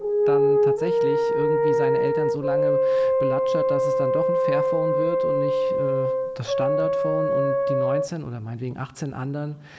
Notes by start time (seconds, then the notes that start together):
0.00 G#4
0.77 A#4
2.41 C5
6.45 C#5